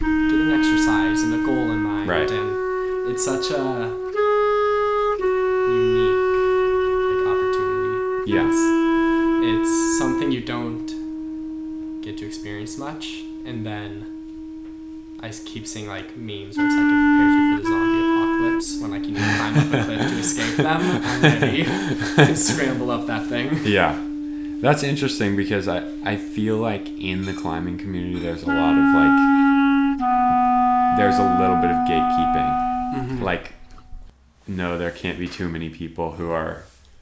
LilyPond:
\new Staff \with { instrumentName = "clarinet" } { \time 4/4 \tempo 4 = 58 dis'2 fis'2 | gis'4 fis'2. | e'2 dis'2~ | dis'1 |
d'4 e'4 d'2~ | d'1~ | d'2.~ d'8 cis'8~ | cis'4 b2. | }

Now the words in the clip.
getting exercise and a goal in mind. Right. And it's such a unique like opportunity. Yeah. It's, something you don't get to experience much and then I keep seeing like memes where it's like it prepares you for the zombie apocalypse when like you need to climb up a cliff to escape them. I'm ready and scramble up that thing. Yeah. That's interesting because I, I feel like in the climbing community there's a lot of like there's a little bit of gatekeeping. Mm-hmm. Like no, there can't be too many people who are